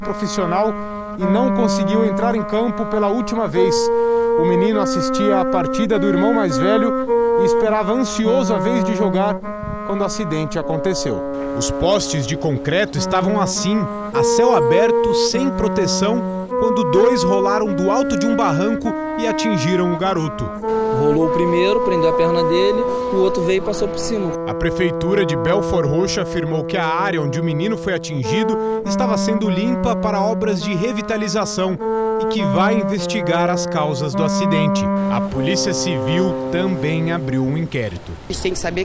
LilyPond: \new Staff \with { instrumentName = "bassoon" } { \time 4/4 \tempo 4 = 51 gis4 g4 gis4 ais4 | c'4 cis'8 c'8 ais8 gis8 fis4 | gis4 cis2 fis8 gis8 | ais4 fis4 b4 cis'4 |
dis'4 gis8 a8 b2 | e1 | a8 g8 fis4 gis4 a8 g8 | f4 g4 c2 | }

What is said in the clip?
profissional e não conseguiu entrar em campo pela última vez. O menino assistia à partida do irmão mais velho e esperava ansioso a vez de jogar quando o acidente aconteceu. Os postes de concreto estavam assim, a céu aberto, sem proteção, quando dois rolaram do alto de um barranco e atingiram o garoto. Rolou o primeiro, prendeu a perna dele, o outro veio e passou por cima. A prefeitura de Belfort Roxo afirmou que a área onde o menino foi atingido estava sendo limpa para obras de revitalização e que vai investigar as causas do acidente. A Polícia Civil também abriu um inquérito. A gente tem que saber